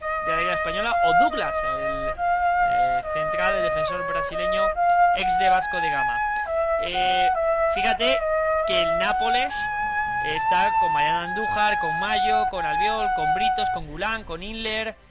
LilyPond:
\new Staff \with { instrumentName = "flute" } { \time 4/4 \tempo 4 = 139 dis''2 f''4 dis''4~ | dis''4 f''2 dis''4~ | dis''4 cis''4 dis''4 f''4 | fis''4 gis''2 e''4 |
fis''4 e''4 fis''8 e''8 dis''4 | e''4 fis''4 gis''2 | a''2 gis''2 | fis''4 gis''4 fis''2 | }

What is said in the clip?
de la Liga Española. O Douglas, el eh, central, el defensor brasileño, ex de Vasco de Gama. Eh, fíjate que el Nápoles está con Mariano Andújar, con Mayo, con Albiol, con Britos, con Gulán, con Inler,